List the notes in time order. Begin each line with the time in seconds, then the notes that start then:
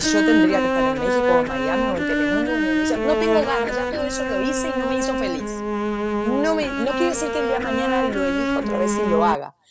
0.02 D#4
0.49 C4
0.96 B3
1.47 C4
1.97 D4
2.45 D#4
2.94 A3
3.43 A#3
3.69 B3
3.96 C4
5.39 G#3
6.66 C#4
6.88 C4
7.12 A#3
7.63 C4
8.13 C#4
8.62 G#3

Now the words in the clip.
yo tendría que estar en México o en Miami o en Telemundo o en Univision. No tengo ganas, ya todo eso lo hice y no me hizo feliz. No, me, no quiere decir que el día de mañana lo elija otra vez y lo haga,